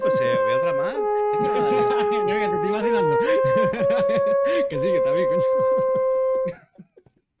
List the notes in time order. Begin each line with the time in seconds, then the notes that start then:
0.00 C5
0.93 G#4
2.81 A#4
3.26 C5
3.76 C#5
4.71 C5